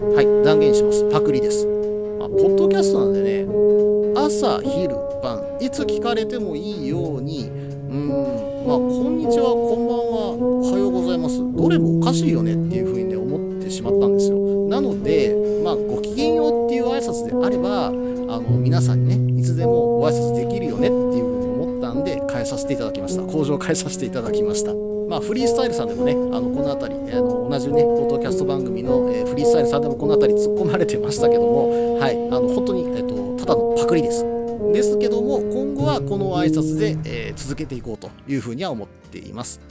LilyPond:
\new Staff \with { instrumentName = "tuba" } { \time 4/4 \tempo 4 = 52 gis2 g4 gis4 | cis'4 gis4 cis4 cis'8 b8 | ais4 b4 e4 fis4 | g4 gis4 ais4 b4 |
b,4 ais4 b4 cis'4 | fis4 gis4 ais8 b8 cis'8 b8 | ais8 fis8 b8 ais8 gis4 ais4 | b4 ais4 gis4 cis8 dis8 | }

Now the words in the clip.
はい、断言します。パクリです。まあ、ポッドキャストなんでね、朝、昼、晩、いつ聞かれてもいいように、うん、まあ、こんにちは、こんばんは、おはようございます。どれもおかしいよねっていうふうにね、思ってしまったんですよ。なので、まあ、ごきげんようっていう挨拶であれば、あの、皆さんにね、いつでもご挨拶できるよねっていうふうに思ったんで、変えさせていただきました。工場変えさせていただきました。まあ、フリースタイルさんでもね、あの、このあたり、あの、同じね、ポッドキャスト番組の、えーフリースタイルさんでもこのあたり突っ込まれてましたけども、はい、あの、本当に、えっと、ただのパクリです。ですけども、今後はこの挨拶で、えー続けていこうというふうには思っています。